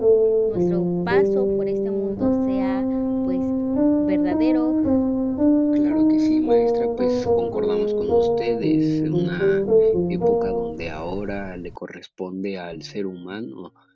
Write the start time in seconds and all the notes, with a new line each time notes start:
0.00 A3
0.55 F3
1.09 G3
2.20 C4
3.76 D4
4.30 D#4
4.84 C4
5.37 D4
5.90 D#4
6.47 A#3
6.97 B3
7.25 A#3
7.52 G#3
8.08 A#3
8.60 D#3
9.11 F3
9.39 G3
9.67 A3
9.93 F3
10.20 A#3